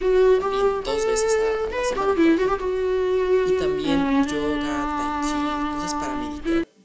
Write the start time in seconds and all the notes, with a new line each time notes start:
0.01 F#4
0.41 G4
0.87 A4
1.72 B4
1.95 G4
2.16 E4
2.37 F#4
2.48 G4
2.59 F#4
3.84 C#4
4.25 D4
6.45 E4